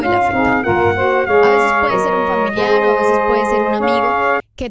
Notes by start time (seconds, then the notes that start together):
0.00 C#4 F4 F5
0.31 C4 D#4 G#4
0.62 A#3 F4 A#4 F#5
0.95 F#4 C5
1.26 G#3 G#4 C#5 F5
1.87 F#3 A#4 D#5
2.55 G#3 G#4 C5
3.78 C#4 C#5 F5